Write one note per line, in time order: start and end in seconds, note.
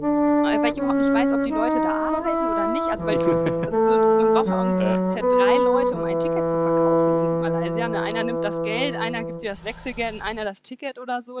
0.00 0.74 D4
0.75 1.48 C#4
1.48 2.22 D#4
2.22 2.96 E4
2.98 3.70 E3
3.70 4.44 A3
4.44 5.19 F#3
5.19 5.92 B3
5.92 9.44 E3